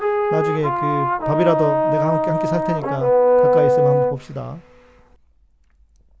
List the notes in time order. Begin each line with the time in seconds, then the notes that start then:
0.00 G#4
0.63 F4
1.20 D#4
2.84 C#4
2.98 B3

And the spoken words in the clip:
나중에 그 밥이라도 내가 함께 함께 살 테니까 가까이 있으면 한번 봅시다.